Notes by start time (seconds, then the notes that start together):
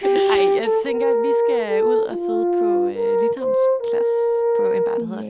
0.01 G4
0.63 A4
0.85 A#4
1.67 A4
2.10 F4
2.95 A#4
3.37 C5
3.80 A#4